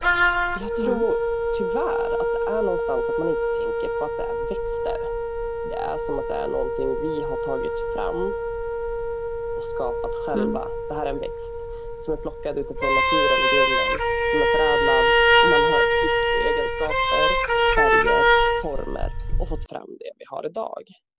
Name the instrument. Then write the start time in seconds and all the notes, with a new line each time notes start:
oboe
0.02 F4
0.60 A#4
12.81 C5
13.98 A#4
16.89 C5
17.48 A#4
17.76 A4
18.05 A#4